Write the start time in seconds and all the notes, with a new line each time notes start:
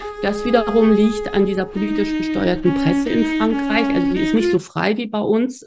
0.00 G#4
1.75 D#4
2.64 C#4
3.06 D#4
3.51 C#4
4.15 D#4
4.37 F4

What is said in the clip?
Das wiederum liegt an dieser politisch gesteuerten Presse in Frankreich. Also sie ist nicht so frei wie bei uns.